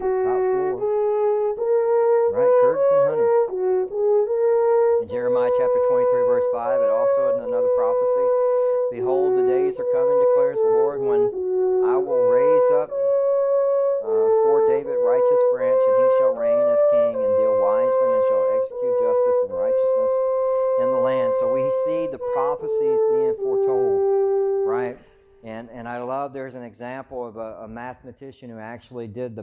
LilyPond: \new Staff \with { instrumentName = "horn" } { \time 4/4 \tempo 4 = 77 fis'4 gis'4 ais'4 b'8 cis''8 | ais'8 fis'8 gis'8 ais'4 b'4.~ | b'8 cis''4 b'2 fis'8~ | fis'8 b'4 a'8 gis'8 fis'4 b'8~ |
b'8 cis''4. a'4 b'4 | c''4 d''4 c''2 | b'4 c''2.~ | c''8 b'8 a'4 g'2 | }